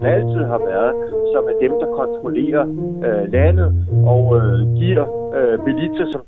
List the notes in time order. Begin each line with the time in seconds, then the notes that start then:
0.00 A#2
0.57 A#3
1.10 A3
1.68 A#3
2.23 D#3
2.76 F3
3.31 F2
3.90 A#2
5.02 A#3
5.57 D#4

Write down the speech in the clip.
det altid har været, som er dem, der kontrollerer øh, landet og øh, giver øh, militser som